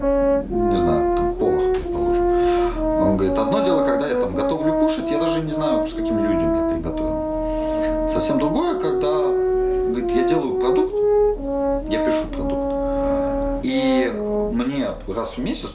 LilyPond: \new Staff \with { instrumentName = "horn" } { \time 4/4 \tempo 4 = 132 cis'4 f'2 fis'4 | f'2 dis'4 cis'4~ | cis'4 b8 cis'8 dis'4 e'4 | dis'4 e'2 dis'4~ |
dis'2. fis'4~ | fis'2 f'4 fis'4 | gis'4 cis'4 dis'4 cis'4~ | cis'2 c'4 gis4 | }